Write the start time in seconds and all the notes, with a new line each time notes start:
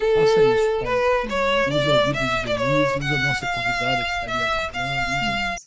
0.00 A4
0.84 B4
1.29 C#5
1.70 D5
2.13 E5
2.46 D5
2.57 C#5
3.01 F#5
3.41 F5
4.27 E5
4.73 F5